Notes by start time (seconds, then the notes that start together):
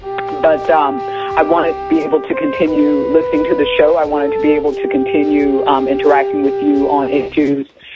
0.02 G4
2.32 C5
2.65 B4
4.00 A4
4.65 G4